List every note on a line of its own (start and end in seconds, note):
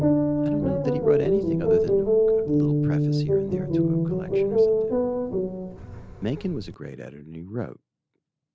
0.00 0.61 D4
0.63 0.83 C#4
0.83 1.02 B3
1.02 1.22 A3
1.23 1.43 G3
1.43 1.63 E3
1.64 1.84 A3
1.87 2.05 G3
2.05 2.46 A3
2.46 3.27 D3
3.27 3.48 G3
3.50 3.69 F#3
3.69 4.09 E3
4.09 4.29 F#3
4.30 4.50 G3
4.50 4.90 A3
4.90 5.31 B3
5.32 5.72 F#3